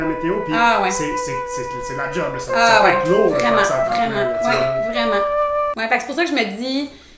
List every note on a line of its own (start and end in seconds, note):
0.00 2.47 B4
2.48 3.29 C5
3.29 3.68 D5
3.68 3.88 E5
3.88 4.09 F5
4.13 4.94 E5
4.94 5.74 D5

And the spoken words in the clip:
la météo. Puis Ah, ouais. c'est, c'est, c'est, c'est de la job, là. ça, Ah ça peut être lourd, vraiment, ça vraiment, ouais, vraiment. Ouais, c'est pour ça que je me dis,